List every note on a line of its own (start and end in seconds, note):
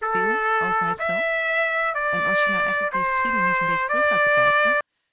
0.01 0.98 A4
0.99 1.94 E5
1.94 2.91 D5
2.92 3.88 C5
3.88 4.81 D5